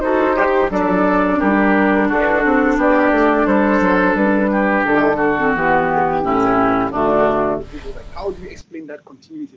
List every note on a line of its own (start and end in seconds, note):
0.00 0.70 D#4
0.00 0.34 F#4
0.00 0.36 A4
0.00 0.69 C5
0.34 0.69 G4
0.34 0.70 G4
0.69 1.39 F#3
0.69 5.35 D4
0.69 1.39 A4
0.69 1.40 D5
1.39 2.10 G3
1.39 2.08 G4
1.39 2.09 A#4
2.08 2.44 D4
2.08 2.77 F#4
2.08 2.79 A4
2.44 2.76 C4
2.76 3.11 B3
2.76 3.46 G4
2.76 3.46 D5
3.11 3.45 A3
3.45 3.80 G3
3.45 4.50 A4
3.45 4.15 C5
3.80 4.14 F#3
4.14 4.83 G3
4.14 4.84 B4
4.51 5.16 G4
4.85 5.54 D3
4.85 5.54 A4
5.16 6.19 F#4
5.37 5.54 C4
5.54 6.23 E3
5.54 6.22 B3
5.54 6.92 G4
6.22 6.91 A2
6.22 6.91 C#4
6.22 6.91 E4
6.91 7.60 D3
6.91 7.61 A3
6.91 7.60 D4
6.91 7.61 F#4